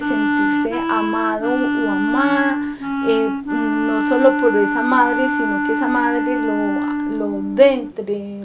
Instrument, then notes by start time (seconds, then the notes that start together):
clarinet
0.00 D4
0.68 E4
1.39 D4
2.77 C#4
3.43 D4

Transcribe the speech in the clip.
sentirse amado o amada, eh, no solo por esa madre, sino que esa madre lo, lo entre,